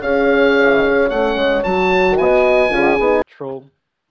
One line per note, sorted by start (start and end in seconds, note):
0.00 1.09 C#4
0.00 1.10 G#4
0.00 2.16 C#5
0.00 1.09 F5
1.09 1.35 A3
1.09 1.64 C#4
1.09 1.63 F#5
1.35 1.62 G#3
1.63 2.18 F#3
1.63 2.69 F#4
1.63 2.17 A5
2.17 2.70 B3
2.17 2.73 D#5
2.17 3.22 G#5
2.69 2.97 C#4
2.69 2.96 F4
2.69 3.22 G#4
2.99 3.22 B3
2.99 3.22 D#4